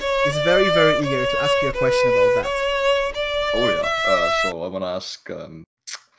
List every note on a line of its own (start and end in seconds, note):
0.00 0.32 C#5
0.32 1.02 D5
1.03 1.73 C#5
1.74 2.42 B4
2.42 3.12 C#5
3.14 3.82 D5
3.82 4.52 E5